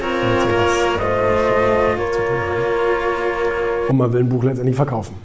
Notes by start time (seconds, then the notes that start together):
0.00 C4 F4 A#4 C#5
0.50 A#3
0.98 A3 F4 C5 D#5
1.97 A#3 A#4 C#5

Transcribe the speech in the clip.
mit sowas äh, will, ich, will ich nichts zu tun haben. Und man will ein Buch letztendlich verkaufen.